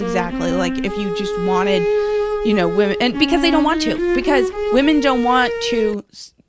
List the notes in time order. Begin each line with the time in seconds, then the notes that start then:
0.00 A#3
0.30 C4
0.86 G#4
3.13 C#4
3.69 D#4
3.97 F4
4.22 F#4
4.52 G#4
4.82 A#4